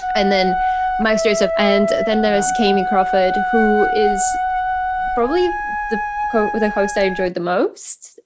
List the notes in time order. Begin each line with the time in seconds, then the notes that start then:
0.00 F#5
1.06 E5
2.09 F#5
5.21 G#5